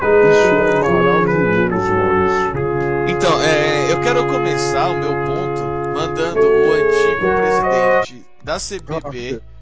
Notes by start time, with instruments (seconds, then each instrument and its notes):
0.00 tuba G#3, trombone D#4, horn G#4, trumpet B4
0.41 tuba F#3
0.82 tuba F3, trombone C#4, trumpet C#5
1.26 trumpet B4
1.70 tuba F#3, horn F#4, trumpet A4
2.53 tuba C#3, horn F4, trumpet G#4
6.32 tuba A3, horn F#4, trumpet C#5
6.73 horn G#4
7.20 tuba F#3, trombone F#4, horn A#4
7.62 horn C5, trumpet D#5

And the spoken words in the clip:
Isso é maravilhoso, Maurício. Então, é, eu quero começar o meu ponto mandando o antigo presidente da CBB,